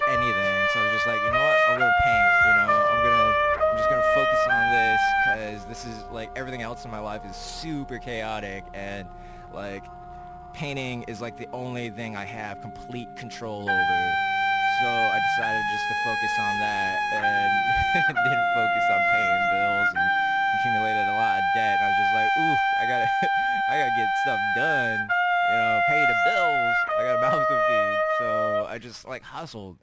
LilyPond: \new Staff \with { instrumentName = "trumpet" } { \time 4/4 \tempo 4 = 67 d''4. dis''8 f''4 d''4 | dis''4 g''4 f''2~ | f''1~ | f''2.~ f''16 g''8.~ |
g''4~ g''16 gis''2 g''8.~ | g''16 f''2 g''4.~ g''16~ | g''1 | f''2 dis''2 | }